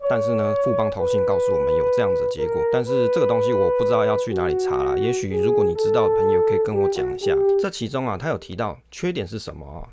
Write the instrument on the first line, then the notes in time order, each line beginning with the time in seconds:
horn
0.00 C#5
0.98 B4
2.38 A#4
2.86 B4
4.29 F#4
5.30 G#4
5.75 A4
6.72 G4
6.95 F#4
7.21 G4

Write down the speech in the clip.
但是呢，富邦投信告诉我们有这样子的结果，但是这个东西我不知道要去哪里查啦。也许如果你知道的朋友可以跟我讲一下。这其中啊，他有提到缺点是什么啊？